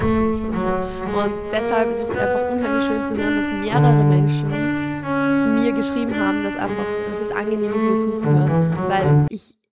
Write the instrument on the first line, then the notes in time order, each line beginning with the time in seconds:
double bass
0.00 A3
0.54 F#3
1.06 G#3
1.56 A#3
2.14 B3
2.62 C#4
3.17 D4
3.72 D3
4.50 D4
5.02 C#4
6.11 D4
6.66 G#3
7.72 A3
8.23 D3
8.47 E3
8.75 F#3
9.03 D3